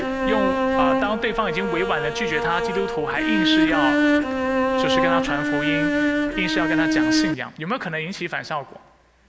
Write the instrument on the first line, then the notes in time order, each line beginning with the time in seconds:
cello
0.00 C4
1.05 A#3
3.16 D#4
3.70 D4
4.22 C4
5.25 D4
6.32 D#4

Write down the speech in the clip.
用啊当对方已经委婉的拒绝他，基督徒还硬是要就是跟他传福音，硬是要跟他讲信仰，有没有可能引起反效果？